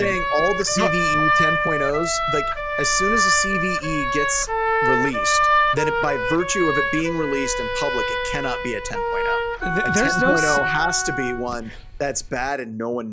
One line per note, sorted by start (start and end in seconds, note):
0.00 0.64 C#5
0.66 1.93 D5
1.93 2.55 E5
2.55 3.82 D5
3.82 4.45 C#5
4.47 5.11 A4
5.13 5.76 D5
5.76 6.06 A#4
6.06 6.38 B4
6.38 7.02 C#5
7.04 8.93 B4
8.93 9.57 A#4
9.60 11.52 F#4